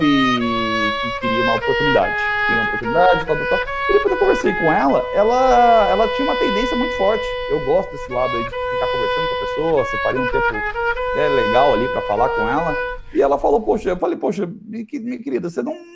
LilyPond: \new Staff \with { instrumentName = "oboe" } { \time 4/4 \tempo 4 = 148 dis''4 cis''2 c''4 | ais'4 gis'2 ais'4 | b'4 cis''4 b'4 gis'4 | b'1~ |
b'1 | cis''4 b'2. | cis''4 b'8 ais'8 gis'8 ais'8 b'4~ | b'2 ais'4 b'4 | }